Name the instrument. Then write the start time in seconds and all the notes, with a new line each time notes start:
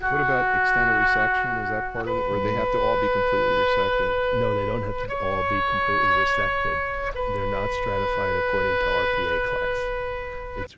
oboe
0.00 F#4
2.06 B4
5.08 C#5
7.14 B4